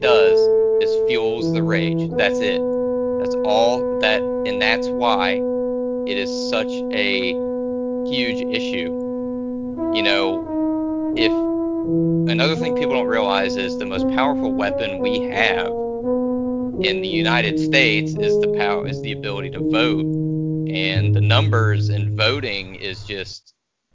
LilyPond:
\new Staff \with { instrumentName = "tuba" } { \time 4/4 \tempo 4 = 86 a2 e4 b4~ | b1~ | b1~ | b2 e'4 dis'4 |
e'4 e4 b2 | c'4 cis'8 b8 ais4 b4 | fis8 e8 dis4 gis4 cis4 | dis2 gis,2 | }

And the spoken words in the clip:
does is fuels the rage. That's it. That's all that, and that's why it is such a huge issue. You know, if another thing people don't realize is the most powerful weapon we have in the United States is the power is the ability to vote, and the numbers in voting is just